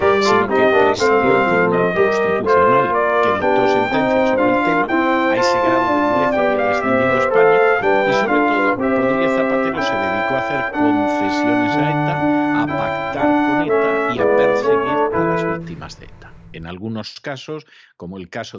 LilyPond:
<<
  \new Staff \with { instrumentName = "trumpet" } { \time 4/4 \tempo 4 = 123 d''4 dis''4 f''4. dis''8~ | dis''4 c''4 d''4 g''4~ | g''4 f''4 g''4 a''4~ | a''4 g''8 f''8 e''4 f''4 |
g''4 f''4 e''2 | g''2 fis''2~ | fis''2 g''4 fis''4 | e''4 d''4 cis''4 b'4 | }
  \new Staff \with { instrumentName = "horn" } { \time 4/4 ais'8 a'8 g'4 c''8 ais'8 a'4 | ais'4 c''4 ais'4 g'4 | c''4. ais'8 c''2 | d''2 c''2 |
b'4 a'8 b'8 c''2 | a'1~ | a'1~ | a'4 e'4 a'2 | }
  \new Staff \with { instrumentName = "trombone" } { \time 4/4 g'8 f'8 dis'8 d'8 c'2 | g'4 f'2 d'4 | dis'4 f'4 c'4 f'4~ | f'4 g'2 a'4 |
d'8 e'8 f'4 g'2 | e'2 d'2~ | d'2 e'4 d'4 | cis'4 b4 cis'8 d'8 e'4 | }
  \new Staff \with { instrumentName = "tuba" } { \time 4/4 g4 c'8 ais8 a8 g8 f4 | g4 a4 ais4 b4 | c'4 d'4 e'4 f'8 e'8 | d'8 c'8 b4 c'8 b8 a4 |
g4 d'4 c'2 | cis'2 d'2 | d4 d'4 cis'4 d'4 | a4 gis4 a4 e4 | }
>>